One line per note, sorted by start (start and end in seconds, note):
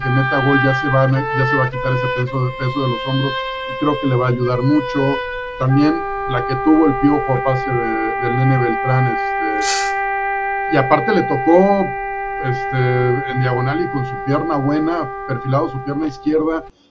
0.00 1.12 G4
1.14 1.70 A4
1.72 2.25 B4
2.25 4.52 C5
4.52 5.66 B4
5.67 16.70 G4